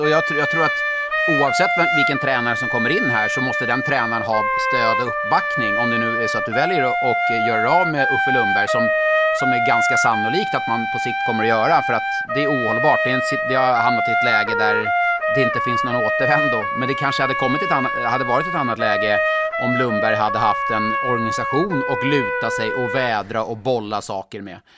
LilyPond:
\new Staff \with { instrumentName = "trumpet" } { \time 4/4 \tempo 4 = 83 d''4. dis''8 f''4 d''4~ | d''2 c''4 d''4~ | d''4 f''2 g''4 | dis''4 f''4 g''2~ |
g''4 dis''2 f''4 | ais'8 f''8 dis''8 cis''8 dis''4 cis''4~ | cis''2 dis''4 e''8 dis''8 | cis''2 b'2 | }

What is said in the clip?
Och jag, jag tror att oavsett vilken tränare som kommer in här så måste den tränaren ha stöd och uppbackning. Om det nu är så att du väljer att göra av med Uffe Lundberg som som är ganska sannolikt att man på sikt kommer att göra för att det är ohållbart. Det, är en, det har hamnat i ett läge där det inte finns någon återvändo. Men det kanske hade, kommit ett annat, hade varit ett annat läge om Lundberg hade haft en organisation och luta sig och vädra och bolla saker med.